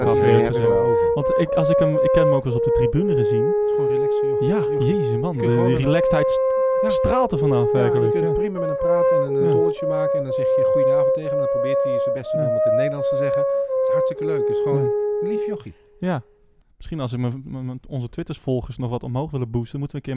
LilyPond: \new Staff \with { instrumentName = "horn" } { \time 4/4 \tempo 4 = 123 gis'4 ais'4. c''8 cis''4 | c''4 ais'4 gis'2~ | gis'2. ais'4 | c''2. gis'4~ |
gis'4. cis''8 c''4 gis'4 | cis''4 c''2 cis''4~ | cis''4 dis''4. cis''4. | c''4 gis'2. | }